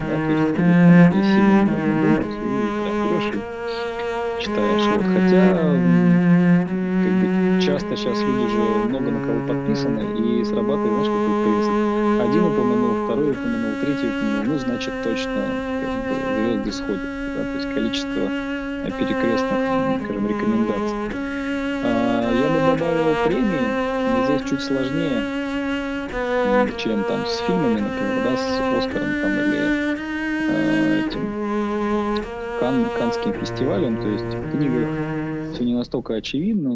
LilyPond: \new Staff \with { instrumentName = "cello" } { \time 4/4 \tempo 4 = 54 dis8 f8 g8 dis8 gis4 ais4 | gis8 fis8 f4 fis4 gis4 | cis4 gis2. | cis'4 c'2 cis'4~ |
cis'4 c'4 gis4 cis'4 | c'8 ais8 c'4 cis'4. b8 | ais4 c'4 d'4 dis'4 | gis4 ais4 ais,4 dis4 | }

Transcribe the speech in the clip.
да, то есть где там тебе сильно не нужно думать и прям берешь и читаешь. Вот, хотя как бы часто сейчас люди же много на кого подписаны, и срабатывает, знаешь, какой принцип? Один упомянул, второй упомянул, третий упомянул, ну, значит, точно как бы звезды сходятся, да, то есть количество э, перекрестных, скажем, рекомендаций. А, я бы добавил премии. Здесь чуть сложнее, чем там с фильмами, например, да, с Оскаром там или э, этим Кан, Канским фестивалем. То есть в книгах все не настолько очевидно,